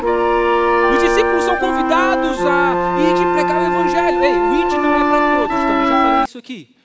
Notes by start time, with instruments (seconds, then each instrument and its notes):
0.00 bassoon A#3, clarinet F4, oboe D5, flute A#5
0.81 flute G5
1.58 bassoon C4, clarinet E4, oboe C5
2.35 bassoon F3, clarinet F4, flute A5
3.91 bassoon F4
4.70 bassoon D4, oboe D5
5.47 bassoon C#4, clarinet E4, oboe E5
5.90 flute G5